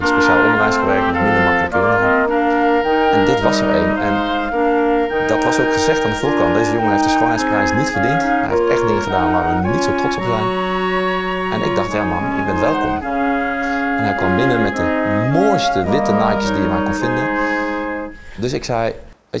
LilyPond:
<<
  \new Staff \with { instrumentName = "flute" } { \time 4/4 \tempo 4 = 106 ais'4 c''4 f''4 d''8 dis''8 | f''4 g''8. f''16 dis''4 f''4~ | f''4 g''2 gis''4 | g''4 gis''4 f''4 cis''4 |
fis''4 gis''4 ais''2~ | ais''4 gis''4. fis''8 f''4~ | f''2 dis''4 f''4 | dis''4 cis''4 c''2 | }
  \new Staff \with { instrumentName = "oboe" } { \time 4/4 f'4. g'8 a'4 f'4 | ais'2. c''4 | ais'1~ | ais'4 gis'2 ais'4~ |
ais'4 cis''2.~ | cis''2 c''4 gis'4~ | gis'1 | ais'2 gis'2 | }
  \new Staff \with { instrumentName = "clarinet" } { \time 4/4 d'4 c'2 ais8 c'8 | d'4 dis'8 d'8 dis'2 | d'4 dis'2 f'4 | dis'2 cis'8 dis'8 f'4 |
dis'4 f'4 fis'2~ | fis'8 f'8 dis'8 cis'8 dis'4 cis'4~ | cis'4 f'4 dis'4 cis'4 | ais4 dis'2. | }
  \new Staff \with { instrumentName = "bassoon" } { \time 4/4 ais4 a4 f4 ais4~ | ais4 dis4 g4 gis4 | ais4 dis2 d'4 | dis'4 c'4 cis'4 ais4 |
dis'4 cis'4 fis2~ | fis4 gis2 cis4~ | cis4 cis'4 c'4 cis'4 | g2 gis2 | }
>>